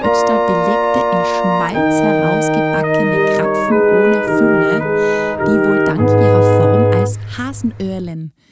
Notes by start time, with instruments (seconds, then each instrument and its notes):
0.00 tuba A#3, trombone F4, horn D5, trumpet A#5
1.71 tuba D#3, trombone D#4, horn A#4, trumpet G5
2.83 trumpet D#5
3.11 tuba G3
3.43 trumpet C#5
3.66 tuba G#3, horn G#4, trumpet B4
4.23 tuba D#3, horn G4, trumpet A#4
4.79 tuba G#3, horn G#4, trumpet B4
5.37 tuba D#3, horn G4, trumpet A#4
5.95 tuba G#2, trombone B3, horn D#4, trumpet G#4